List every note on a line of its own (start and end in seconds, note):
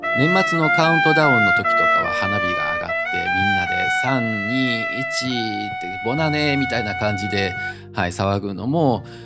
0.02 0.61 E5
0.61 0.82 F5
0.83 1.22 G5
1.22 1.62 F5
1.63 2.03 E5
2.03 2.85 D5
2.87 3.05 E5
3.05 3.25 F#5
3.26 3.66 G5
3.66 4.07 F#5
4.07 5.29 E5
5.30 7.75 F#5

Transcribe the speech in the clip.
年末のカウントダウンの時とかは花火が上がってみんなで321ってボナネみたいな感じで、はい、騒ぐのも